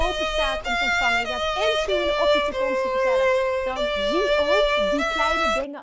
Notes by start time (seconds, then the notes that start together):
0.00 D#5
0.64 F5
1.24 D#5
1.88 D5
2.52 C5
3.76 D5
4.98 E5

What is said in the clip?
open staat om te ontvangen, je gaat intunen op je toekomstige zelf, dan zie ook die kleine dingen